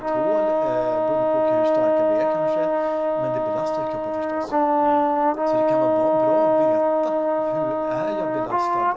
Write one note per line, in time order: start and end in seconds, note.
0.00 4.48 D#4
4.50 5.35 D4
5.35 8.49 D#4
8.50 8.95 F4